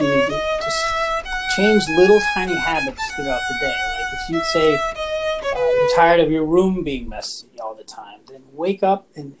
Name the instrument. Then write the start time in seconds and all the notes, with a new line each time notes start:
violin
0.00 C#5
0.29 D#5
0.60 E5
1.24 F#5
1.86 G#5
2.47 F#5
2.74 G#5
2.97 A5
3.09 F#5
4.32 E5
4.95 D#5
5.42 C#5
5.55 B4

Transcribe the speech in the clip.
You need to just change little tiny habits throughout the day. Like if you say uh, you're tired of your room being messy all the time then wake up and,